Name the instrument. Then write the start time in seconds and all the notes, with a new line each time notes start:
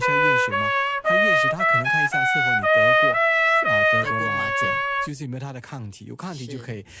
trumpet
0.00 B4
0.50 C#5
1.04 D#5
1.58 E5
1.84 G#5
2.11 F#5
2.62 D#5
3.13 E5
3.64 D#5
4.05 C#5